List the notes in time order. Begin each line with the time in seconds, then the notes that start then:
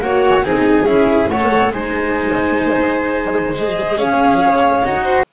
0.00 A#3 F#4 C#5 F#5
0.43 C4 D#4 G#4 G#5
0.84 C#4 E4 E5
1.28 A3 A4 C#5 F#5
1.71 G#3 D#4 C5 G#5
3.53 G#4 D#5
3.97 C#4 C#5 F5
4.83 D#4 F#4 F#5
5.03 C5